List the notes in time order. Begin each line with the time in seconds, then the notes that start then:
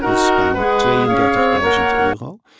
0.00 D#4 F#4 A#4 F#5
0.53 G#3 G#4 B4
1.06 C#4 C#5 F5
1.34 C4
1.61 A#3 A#4 F#5